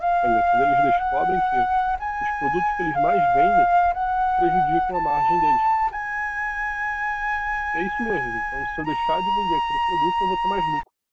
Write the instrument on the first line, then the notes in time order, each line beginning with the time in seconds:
flute
0.00 F5
0.97 F#5
1.99 G#5
2.94 F5
3.93 F#5
4.92 A5
5.91 G#5
8.84 A#5